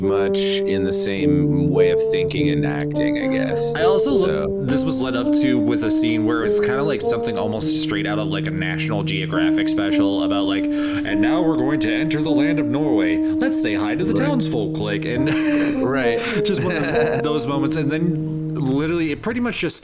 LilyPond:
\new Staff \with { instrumentName = "tuba" } { \time 4/4 \tempo 4 = 103 g2 d4 a4 | d4 d'8 c'8 ais8 a8 g4 | c'4 d'4 dis'4 gis4 | ais4 dis2. |
dis'4 d'2 dis'4~ | dis'4 d'4 dis'2 | dis2 dis'8 d'8 c'8 ais8 | gis4 ais4 dis2 | }